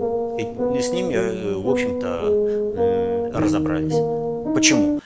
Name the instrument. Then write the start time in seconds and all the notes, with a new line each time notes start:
tuba
0.00 A#3
0.58 B3
1.12 F#3
1.64 B3
2.20 G#3
2.76 A#3
3.34 D#3
3.90 A#3
4.45 D#4
4.70 D4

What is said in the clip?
И с ними, э, в общем-то, разобрались. Почему?